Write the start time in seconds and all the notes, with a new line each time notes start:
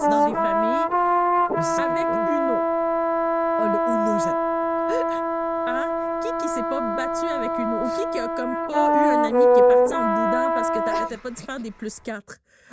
0.00 D4
0.33 E4
0.90 F4
1.52 E4
8.72 D4
9.30 B3
9.91 E4